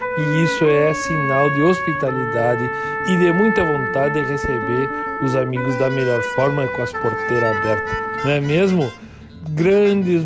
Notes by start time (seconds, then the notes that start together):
0.00 B4
0.65 C#5
2.06 A4
5.55 B4
6.93 A4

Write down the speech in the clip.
e isso é sinal de hospitalidade e de muita vontade de receber os amigos da melhor forma com as porteiras abertas, não é mesmo? Grandes